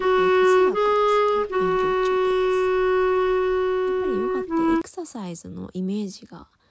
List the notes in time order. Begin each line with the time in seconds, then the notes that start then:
0.00 F#4
0.72 G#4
1.49 F#4
4.46 E4